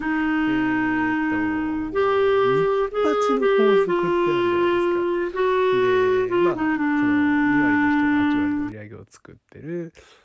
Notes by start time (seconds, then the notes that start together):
0.00 D#4
1.92 G4
2.91 G#4
3.39 G4
3.86 F4
5.33 F#4
6.28 F4
6.54 D#4
6.77 D4